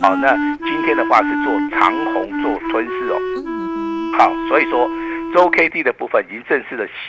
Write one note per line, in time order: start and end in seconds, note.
0.00 0.27 C#4
0.27 0.55 D4
0.59 1.14 E4
1.14 1.69 D4
1.69 2.26 E4
2.27 2.56 D4
2.60 2.84 E4
2.84 3.41 F#4
3.42 5.70 E4